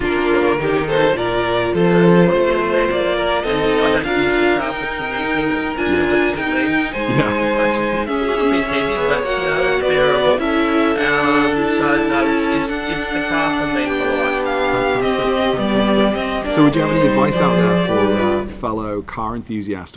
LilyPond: <<
  \new Staff \with { instrumentName = "violin" } { \time 4/4 \tempo 4 = 104 ais'4. c''8 d''4 c''4~ | c''4 d''4 dis''4 f''4 | g''2 gis''4 g''4 | gis''2 e''2 |
fis''4 d''4 e''4 fis''4 | a''2 fis''2 | g''4 f''4 dis''4 d''4 | dis''8 d''8 c''4 d''2 | }
  \new Staff \with { instrumentName = "violin" } { \time 4/4 f'4 g'8 a'8 ais'4 a'4 | c''4. ais'8 a'4 ais'4~ | ais'1 | c''2 gis'4 cis''4~ |
cis''4 b'4 a'2~ | a'1 | g'1~ | g'4 c''2 b'4 | }
  \new Staff \with { instrumentName = "viola" } { \time 4/4 d'4 dis'4 f'2~ | f'2 dis'4 f'4 | dis'2 f'4 dis'4~ | dis'2 cis'4 gis'4 |
fis'2 e'4 d'4 | e'2 d'2~ | d'2 c'4 b4 | c'8 d'8 dis'4 gis'4 g'8 f'8 | }
  \new Staff \with { instrumentName = "cello" } { \time 4/4 ais4 dis4 ais,4 f4 | a4 ais4 c'4 d'4 | dis'2 d'4 dis'4 | gis2 cis'4. b8 |
ais4 b4 cis'4 d'4~ | d'4 cis'4 d'2 | b2 c'4 g4 | c'8 ais8 gis8 g8 f4 g4 | }
>>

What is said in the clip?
which is what I'm going to do, you know, you want to get a manual. And I don't use the car for commuting, and I've still Yeah. got two legs. Yeah. The clutch is a little bit heavy, but you know, it's bearable. Um, so no, it's it's it's the car for me for life. Fantastic, fantastic. So, would you have any advice out there for uh, fellow car enthusiasts